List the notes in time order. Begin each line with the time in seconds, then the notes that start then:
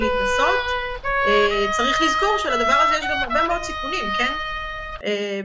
0.00 B4
1.03 C#5
1.50 D#5
2.48 E5
3.01 F#5
3.29 E5
3.49 D#5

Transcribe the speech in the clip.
להתנסות, אה, צריך לזכור שלדבר הזה יש גם הרבה מאוד סיכונים, כן? אה,